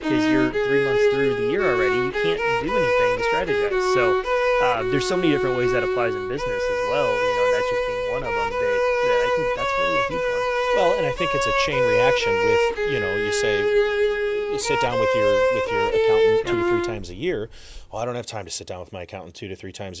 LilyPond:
\new Staff \with { instrumentName = "violin" } { \time 4/4 \tempo 4 = 113 dis'4 gis'2 fis'4 | gis'8 ais'8 b'4 ais'8 gis'8 fis'4 | b'4 fis'2. | b'2.~ b'8 ais'8 |
b'2 cis''4 b'4~ | b'4 cis''4 b'4 ais'4 | gis'2.~ gis'8 ais'8 | c''4. ais'8 a'4 f'4 | }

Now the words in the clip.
Because you're three months through the year already. You can't do anything to strategize. So uh, there's so many different ways that applies in business as well. You know, and that just being one of them. That that I think that's really a huge one. Well, and I think it's a chain reaction with, you know, you say you sit down with your with your accountant Yeah. two to three times a year. Well, I don't have time to sit down with my accountant two to three times